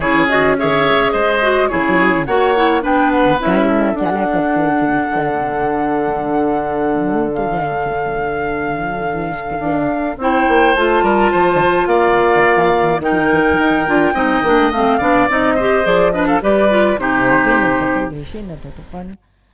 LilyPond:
<<
  \new Staff \with { instrumentName = "flute" } { \time 4/4 \tempo 4 = 106 cis''8 dis''8 e''4 dis''4 cis''4 | fis''4 g''8 fis''8 e''4 fis''4~ | fis''1~ | fis''4 f''2.~ |
f''2 g''4 a''4~ | a''4 f''2 g''4~ | g''2 f''4 dis''4 | d''8 dis''16 f''16 d''4 c''2 | }
  \new Staff \with { instrumentName = "oboe" } { \time 4/4 gis'4 cis''4 c''4 gis'4 | cis''4 b'4. a'4.~ | a'1~ | a'1~ |
a'2 c''4. ais'8 | c''4 d''2 ais'4~ | ais'4 dis''4. d''4 c''8~ | c''8 b'16 a'16 b'4 g'2 | }
  \new Staff \with { instrumentName = "clarinet" } { \time 4/4 e'8 fis'8 gis'4. fis'8 e'4 | fis'8 e'8 d'4 e'4 d'4~ | d'1~ | d'1~ |
d'2 e'4 f'4~ | f'2. dis'4~ | dis'8 f'8 dis'8 d'8 c'8 d'8 dis'8 g'8 | gis'8 d'8 g'8 f'8 dis'2 | }
  \new Staff \with { instrumentName = "bassoon" } { \time 4/4 cis'2 gis4 cis4 | ais4 b4 cis'4 d'4~ | d'4 d2.~ | d1~ |
d4 d'4 c'8 ais8 a8 g8 | f4 ais2 dis4 | dis'8 d'8 c'8 ais8 a8 b8 c'4 | f4 g4 c2 | }
>>